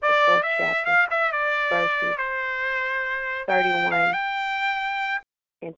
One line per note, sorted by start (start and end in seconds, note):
0.02 0.42 D5
0.42 0.85 E5
0.85 1.07 F5
1.10 1.32 E5
1.32 2.17 D5
2.17 3.47 C5
3.48 3.91 G5
3.91 4.12 F5
4.12 5.21 G5